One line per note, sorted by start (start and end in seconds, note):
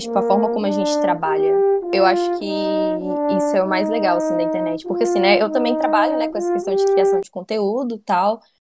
0.00 0.59 A#3
0.59 1.19 D4
1.25 1.81 G4
1.81 2.40 F4
2.40 3.00 D#4
3.00 3.59 D4
3.59 4.79 D#4
4.84 5.42 F4
5.42 6.32 D#4
6.32 6.62 F4
6.62 7.22 G4